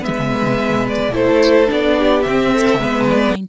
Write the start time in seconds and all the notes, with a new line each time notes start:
0.00 G#3 B3 B4 E5
0.88 D5
1.12 A3 E4 A4 C5
1.66 B3 D4 D5
1.98 G4
2.22 C4 E5
2.54 A4
2.78 G#3 B3 B4
3.09 D5